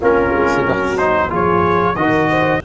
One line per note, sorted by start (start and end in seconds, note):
0.00 0.32 A#3
0.00 0.97 C#4
0.00 0.64 F4
0.00 0.97 A#4
0.32 0.65 G#3
0.64 1.29 F#3
0.64 1.30 F#4
0.97 1.29 D#4
0.97 1.30 C5
1.29 1.94 F3
1.29 1.95 F4
1.29 1.95 G#4
1.29 1.95 C#5
1.95 2.60 D#3
1.95 2.60 F#4
1.95 2.29 A#4
1.95 2.60 D#5
2.29 2.60 C5